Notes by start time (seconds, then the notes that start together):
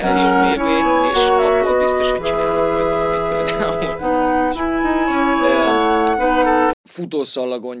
0.00 F#3 C#4 A#4 F#5
0.53 C#4 E4 C#5 G#5
0.82 B3
1.10 A#3 F#4 F#5
1.38 E5
1.64 B3 B4 D#5
2.17 E3 G#4 E5
3.98 B3 D#4 F#5
4.54 E4 G#5
4.83 D#4
5.06 C#4 C#5
5.38 B3
5.63 A3 F#5
6.17 B3 D#4 B4
6.45 A4